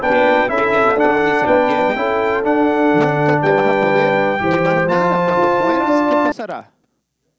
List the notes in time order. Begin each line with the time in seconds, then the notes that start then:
0.00 B3 D4 B4 G5
0.47 C#4 E4 A4 E5
0.95 D4 F#5
1.45 B3 B4 G5
1.95 C#4 E4 A4
2.43 D4 F#5
2.92 D3
3.41 G3 B4 G5
4.38 E3 G4 C5
4.86 F3 F4 A5
5.37 F4
5.60 E4
5.85 D4 D5